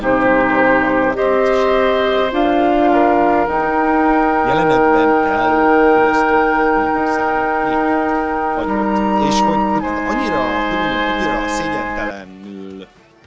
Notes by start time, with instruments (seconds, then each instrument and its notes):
0.00 bassoon C3, clarinet D#4, oboe G4, flute C5
1.13 bassoon C4, clarinet G4, oboe C5, flute D#5
2.31 bassoon D4, clarinet F4, flute F5
2.92 oboe A#4
3.46 bassoon D#4, clarinet D#4, flute G5
4.61 bassoon D#3
6.93 bassoon D#4
8.67 bassoon G3, flute A#5
9.80 bassoon G#3, oboe C5, flute G#5